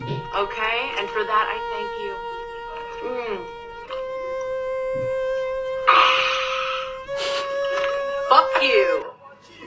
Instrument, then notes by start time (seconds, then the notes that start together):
violin
0.00 A#4
3.88 C5
7.06 C#5
8.35 C5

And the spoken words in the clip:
Okay? And for that I thank you. Mm. Fuck you.